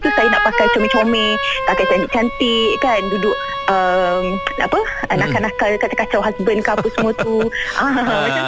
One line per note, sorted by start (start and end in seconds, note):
0.02 0.51 G#4
0.51 0.77 A#4
0.78 1.04 C5
1.06 1.54 C#5
1.54 2.06 C5
2.08 5.08 C#5
5.08 8.19 B4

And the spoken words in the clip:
tu saya nak pakai comel-comel pakai cantik-cantik kan duduk um, apa nakal-nakal kacau-kacau husband ke apa semua tu ah, macam